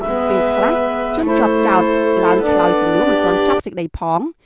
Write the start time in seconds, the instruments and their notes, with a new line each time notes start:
0.00 saxophone B3, viola B4, clarinet E5
0.07 double bass G#3
1.21 double bass A3, saxophone E4, viola A4, clarinet C5
2.38 double bass B3, saxophone D4, clarinet D5
3.05 viola G4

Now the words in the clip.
ពេលខ្លះជនជាប់ចោតឡើងឆ្លើយសំណួរមិនទាន់ចប់សេចក្តីផង